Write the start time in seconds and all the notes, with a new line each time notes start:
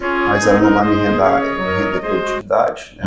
0.00 C#4 F4 G#4 C#5
0.37 C4 D#4 D#5
0.61 A#4
0.77 G#3 G#4 C5
1.21 C#4 C#5 F5
1.40 D#5
1.57 F#3 A#4
2.02 G#3 G#4 C5
2.23 F#4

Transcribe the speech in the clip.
mas ela não vai me render, me render produtividade, né?